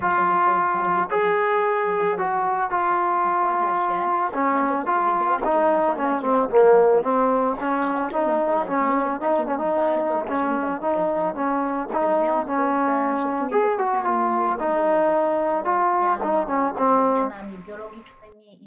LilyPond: \new Staff \with { instrumentName = "trombone" } { \time 4/4 \tempo 4 = 111 f'2 gis'2 | fis'4 f'2. | cis'4 f'4 dis'4 cis'8 c'8 | ais4 c'4 cis'4 dis'4 |
cis'4 dis'8 cis'16 dis'4~ dis'16 cis'4 | dis'4 cis'4 dis'4 cis'4~ | cis'4 gis'8 fis'8 f'4 dis'4~ | dis'4 f'4 dis'8 cis'8 c'4 | }